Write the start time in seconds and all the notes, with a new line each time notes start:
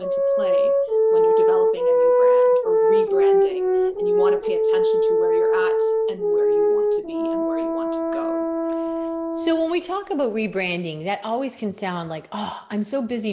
0.00 C#5
0.87 A4
1.76 B4
2.63 A4
3.07 G4
3.49 F#4
3.95 G#4
4.42 A4
6.18 G#4
7.03 E4